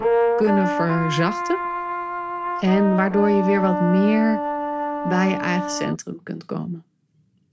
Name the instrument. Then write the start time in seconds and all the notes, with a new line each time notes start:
trombone
0.00 A#3
0.45 D4
0.88 F4
2.66 D#4
3.10 D4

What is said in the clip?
kunnen verzachten. En waardoor je weer wat meer bij je eigen centrum kunt komen.